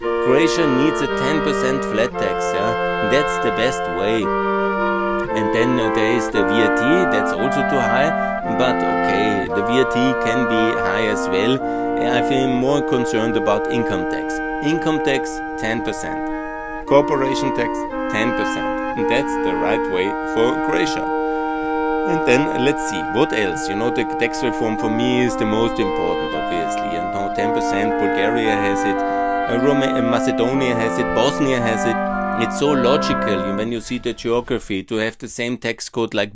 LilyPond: <<
  \new Staff \with { instrumentName = "flute" } { \time 4/4 \tempo 4 = 57 d''4 dis''4 f''2 | d''4 c''4 d''4 e''4 | f''4 d''4. dis''8 f''4 | g''2.~ g''8 gis''8 |
ais''4 gis''2 g''4~ | g''1~ | g''4 f''2 g''8 f''8 | e''4 d''2 c''4 | }
  \new Staff \with { instrumentName = "oboe" } { \time 4/4 ais'2 c''2 | ais'4 a'8 g'8 f'4 g'4 | a'4 f'2 ais'4~ | ais'1~ |
ais'4 c''4 ais'2~ | ais'1 | c''2 ais'8 gis'8 g'4~ | g'4 a'4 g'8 f'8 e'4 | }
  \new Staff \with { instrumentName = "clarinet" } { \time 4/4 f'4 g'4 a'2 | g'8 f'8 e'4 d'8 c'8 ais4 | c'4 ais4. c'8 d'4 | dis'1 |
f'4 dis'4 d'4 dis'4~ | dis'1~ | dis'2 d'2 | c'2 b4 g4 | }
  \new Staff \with { instrumentName = "bassoon" } { \time 4/4 ais8 a8 g4 f2 | g4 a4 ais8 a8 g4 | f4 ais2 ais,4 | dis2. dis'4 |
d'4 c'4 ais4 dis'4 | dis2. dis'8 d'8 | c'8 ais8 gis4 ais4 b4 | c'4 f4 g4 c4 | }
>>